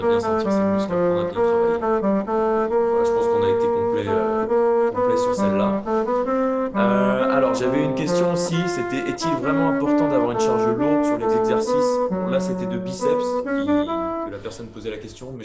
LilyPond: \new Staff \with { instrumentName = "bassoon" } { \time 4/4 \tempo 4 = 134 ais8 a8 g4 f4 ais4 | a8 g8 a4 ais2~ | ais4 a4 ais4 b4 | g4 a8 b8 c'4 g4 |
c'4 c4 f4 f'4~ | f'8 e'8 cis'4 d'4 a4 | d'4 a4 b4 fis4~ | fis4 b4 cis'8 d'8 e'4 | }